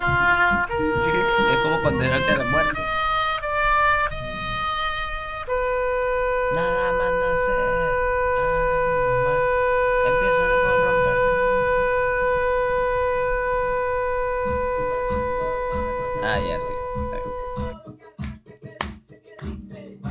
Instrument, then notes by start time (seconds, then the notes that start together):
oboe
0.00 F4
0.68 A#4
2.05 C5
2.39 D5
2.73 D#5
3.41 D5
4.09 D#5
5.47 B4